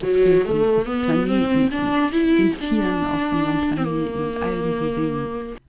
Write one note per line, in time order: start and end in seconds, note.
0.02 0.45 F#3
0.45 0.85 A3
0.85 1.26 B3
1.26 1.69 C4
1.71 2.11 D4
2.11 2.54 E4
2.60 3.77 D4
3.77 3.84 C4
3.84 5.55 A#3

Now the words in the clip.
das Glück unseres Planetens und den Tieren auf unserem Planeten und all diesen Dingen.